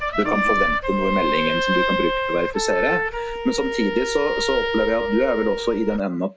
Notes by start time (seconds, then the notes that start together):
0.00 D5
0.12 E5
0.25 D5
0.82 C5
2.54 A4
3.12 A#4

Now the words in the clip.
du kan mm. forvente noe i meldingen som du kan bruke til å verifisere. Men samtidig så, så, opplever jeg at du er vel også i den enden at